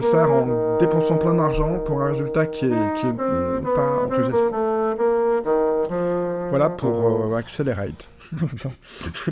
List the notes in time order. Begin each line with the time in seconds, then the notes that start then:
0.00 A#3
0.44 D#3
2.68 D#4
3.17 C4
3.63 B3
4.09 C4
4.31 A#3
4.51 A3
4.97 A#3
5.44 D#3
5.88 F3
6.80 A#2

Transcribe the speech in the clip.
faire en dépensant plein d'argent pour un résultat qui est, qui est euh, pas enthousiasmant. Voilà pour euh, Accelerate.